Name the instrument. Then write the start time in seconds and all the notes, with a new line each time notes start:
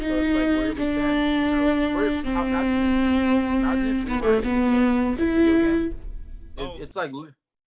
viola
0.00 D#4
0.77 D4
2.24 C4
4.07 B3
4.23 A3
4.43 B3
5.18 E4